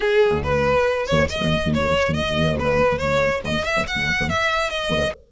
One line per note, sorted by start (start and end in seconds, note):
0.00 0.42 G#4
0.43 1.06 B4
1.06 1.28 C#5
1.29 1.72 D#5
1.74 2.13 C#5
2.13 2.56 D#5
2.59 2.98 B4
2.98 3.41 C#5
3.45 3.64 D#5
3.64 3.86 E5
3.87 4.29 F#5
4.29 4.70 E5
4.70 5.13 D#5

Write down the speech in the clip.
ähm, sowas irgendwie in die Richtung sehe oder einfach in meinem Freundeskreis merke. Oder